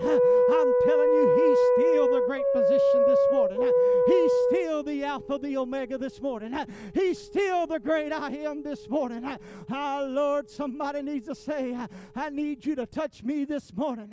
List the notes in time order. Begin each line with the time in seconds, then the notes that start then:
0.00 B4
2.35 C#5
3.55 B4
4.71 G#4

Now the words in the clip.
I'm telling you, He's still the great physician this morning. He's still the Alpha, the Omega this morning. Uh, he's still the great I am this morning. Oh, Lord, somebody needs to say, uh, I need you to touch me this morning.